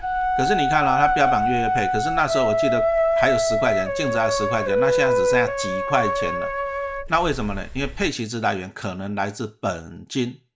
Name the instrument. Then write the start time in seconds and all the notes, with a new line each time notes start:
flute
0.00 F#5
2.26 E5
3.85 C#5
4.67 B4
5.45 C#5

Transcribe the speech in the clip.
可是你看了它标榜月月配，可是那时候我记得。还有十块钱，净值还有十块钱，那现在只剩下几块钱了。那为什么呢？因为配息之来源可能来自本金。